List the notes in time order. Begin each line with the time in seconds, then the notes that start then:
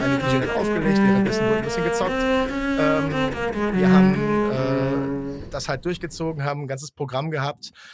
0.00 C#4
0.21 C4
0.45 A#3
0.60 G#3
0.84 G3
1.28 A3
1.64 A#3
2.07 C4
2.49 C#4
3.11 C4
3.33 A#3
3.53 G#3
3.73 F#3
4.14 G#3
4.56 C#3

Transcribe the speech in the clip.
eine DJ Mhm. hat aufgelegt, währenddessen wurde ein bisschen gezockt, ähm, wir haben äh, das halt durchgezogen, haben ein ganzes Programm gehabt,